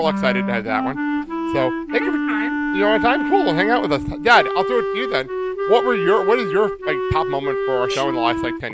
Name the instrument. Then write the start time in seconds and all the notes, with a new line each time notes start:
clarinet
0.00 G3
0.64 C4
0.93 D4
1.26 E4
1.86 D4
4.32 G4
5.25 F#4
5.55 G4
6.78 F#4
7.39 G4
7.98 E4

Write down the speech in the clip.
all excited to have that one. So I thank you for time. you're on time. Cool. Hang out with us, Dad. I'll throw it to you then. What were your What is your like top moment for our show in the last like ten